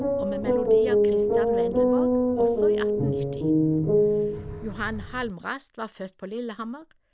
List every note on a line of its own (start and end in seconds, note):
0.00 0.43 C#4
0.46 0.65 B3
0.65 0.86 A3
0.86 1.28 G#3
1.29 1.72 A#3
1.74 2.37 B3
2.37 2.56 A#3
2.56 2.98 G#3
2.99 3.40 C#3
3.40 3.83 D#3
3.87 4.29 G#3